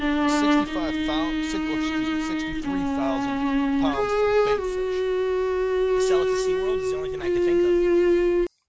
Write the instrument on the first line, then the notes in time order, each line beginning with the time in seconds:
viola
0.00 D4
0.66 D#4
2.64 C#4
3.93 G#4
4.58 F#4
7.22 F4